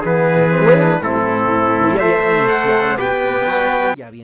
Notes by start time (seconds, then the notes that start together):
0.00 E3 B3 G#4 B4
0.49 C4
0.78 D4
0.99 A2 C4 E4 A4
1.97 A3 A4 C5 E5
2.47 F#5
2.96 B3 G4 B4 G5
3.46 F#4